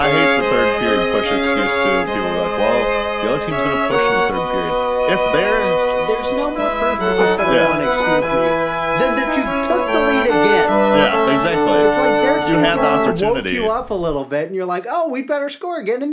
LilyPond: <<
  \new Staff \with { instrumentName = "violin" } { \time 4/4 \tempo 4 = 146 f''4 dis''2 f''4~ | f''4 dis''2.~ | dis''8 e''4 fis''4 dis''4.~ | dis''1 |
e''4 fis''4 gis''4 fis''4 | gis''1 | g''4 fis''4 e''2 | fis''2. e''4 | }
  \new Staff \with { instrumentName = "violin" } { \time 4/4 cis''4 c''4 dis''4. cis''16 c''16 | cis''4 c''2.~ | c''8 cis''2 b'4.~ | b'1~ |
b'4 a'4 b'2~ | b'2. cis''4~ | cis''4 a'4 b'4 a'4~ | a'2.~ a'8 g'8 | }
  \new Staff \with { instrumentName = "trombone" } { \time 4/4 gis'1~ | gis'1~ | gis'4. fis'2~ fis'8~ | fis'1 |
e'4. dis'8 e'4. dis'8 | e'1~ | e'4 d'2 cis'4 | d'2. cis'4 | }
  \new Staff \with { instrumentName = "bassoon" } { \time 4/4 cis'4 gis4 c'4 cis'4 | cis4 gis2.~ | gis8 cis'4 ais4 b4.~ | b1 |
gis4 fis4 e4 b4 | e2 e'8 dis'8 cis'8 b8 | a4 d'4 g4 a4 | d2. a4 | }
>>